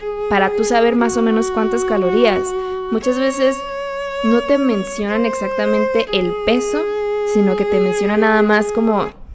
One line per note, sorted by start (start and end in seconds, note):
0.00 0.99 G#4
0.99 3.01 F#4
3.01 5.04 C#5
5.08 6.06 C5
6.06 9.12 G#4